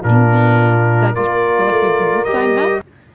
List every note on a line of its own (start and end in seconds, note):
0.00 1.16 A#2
0.00 1.14 D4
0.00 1.12 F4
0.00 1.15 A#4
1.13 1.69 A#3
1.13 2.26 F4
1.13 2.81 A#4
1.13 2.24 D5
1.69 2.25 A3
2.24 2.81 G3
2.24 2.81 G4
2.24 2.80 D#5